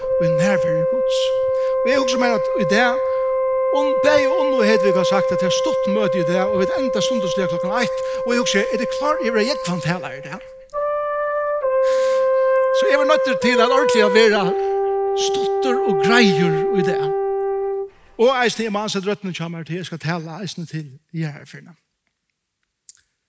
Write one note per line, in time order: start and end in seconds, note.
0.00 10.72 C5
10.72 11.62 D5
11.62 13.40 C5
13.40 14.30 B4
14.31 17.89 G4